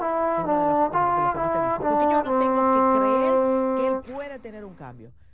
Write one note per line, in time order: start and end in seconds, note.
0.00 0.45 E4
0.45 0.90 D4
0.92 1.36 F4
1.36 1.80 E4
1.81 2.25 D4
2.25 4.04 C4